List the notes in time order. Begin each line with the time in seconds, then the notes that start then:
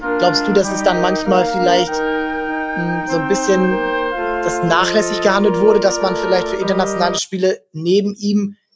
0.00 A#3 D4 F4 A#4
0.31 G#3
0.60 G3 D#4 G4 D#5
0.92 D#3
1.24 A#3 A#4 F5
1.55 D4
1.84 D#3 D#4 G5
2.47 D#4
3.07 C4 C5
3.68 A#3
4.10 A3 F4 F5
4.75 F3 A4 D#5
5.36 A#3 A#4 D5
5.97 A3
6.58 G3 G4 D#5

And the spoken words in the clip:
glaubst du, dass es dann manchmal vielleicht mh, hm, so ein bisschen das nachlässig gehandelt wurde, dass man vielleicht für internationale Spiele neben ihm